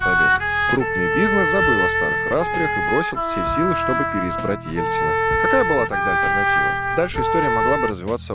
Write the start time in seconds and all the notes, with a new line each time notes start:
0.00 F#4
0.39 G#4
0.78 A4
2.38 G#4
3.14 E4
4.75 A4
5.90 G4
7.14 A4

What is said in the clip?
победы. Крупный бизнес забыл о старых распрях и бросил все силы, чтобы переизбрать Ельцина. Какая была тогда альтернатива? Дальше история могла бы развиваться